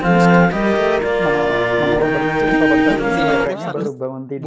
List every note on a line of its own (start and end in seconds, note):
0.00 0.52 F3
0.00 0.49 C4
0.00 0.53 A4
0.00 0.51 F5
0.51 0.76 G3
0.51 1.01 G4
0.51 3.47 A#4
0.51 1.00 D#5
0.77 1.01 A3
1.01 1.49 A#3
1.01 1.99 F4
1.01 2.00 D5
1.49 1.98 A#2
1.98 2.47 D#3
1.98 2.99 D#4
1.98 2.99 G5
2.50 2.98 D#4
2.98 3.47 A#3
2.98 3.47 C#4
2.98 3.47 F5